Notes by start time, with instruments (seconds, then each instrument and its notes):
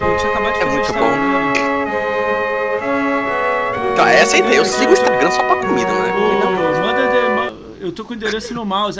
0.00 double bass G#3, saxophone G#4 C5, trumpet D#5
0.92 double bass C#4, saxophone C#5, trumpet E5
1.85 double bass G#3, saxophone C5, trumpet D#5
2.79 double bass C#4, saxophone C#5, trumpet E5
3.27 double bass B3
3.72 double bass A#3, saxophone F#4, trumpet F#5
4.69 double bass B3, saxophone B4, trumpet D#5
5.62 double bass F#3, saxophone A#4, trumpet C#5
6.54 double bass B3, saxophone B4, trumpet D5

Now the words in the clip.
Eu tinha acabado de é fazer é muito o Instagram, bom. né? Então, essa é a ideia. Eu sigo o Instagram tô... só pra comida, mano. Ô, comida manda de, eu tô com o endereço no mouse.